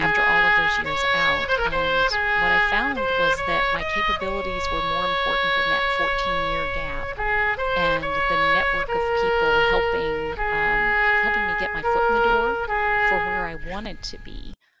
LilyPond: \new Staff \with { instrumentName = "oboe" } { \time 4/4 \tempo 4 = 142 gis'2 cis''4. c''16 ais'16 | c''4 gis'2 c''4 | cis''4 dis''4 cis''2~ | cis''1~ |
cis''4 gis'4 c''4 cis''4~ | cis''4 ais'2.~ | ais'8 gis'2.~ gis'8 | ais'2 gis'2 | }